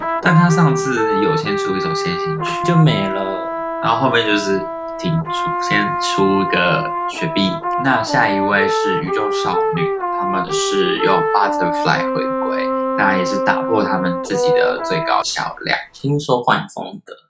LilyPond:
\new Staff \with { instrumentName = "trombone" } { \time 4/4 \tempo 4 = 126 e'8 f'8 g'4 a'4 g'4~ | g'4 f'4 e'2~ | e'2. f'4~ | f'2. e'4 |
f'8 e'8 d'4 a'4 g'4 | a'8 g'8 f'4 g'4 a'4 | d'4 c'2.~ | c'2 b4 e'4 | }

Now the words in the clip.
但他上次有先出一首先行曲，就没了。然后后面就是停出，先出一个雪碧。那下一位是宇宙少女，他们是用 Butterfly 回归，那也是打破他们自己的最高销量。听说换风格，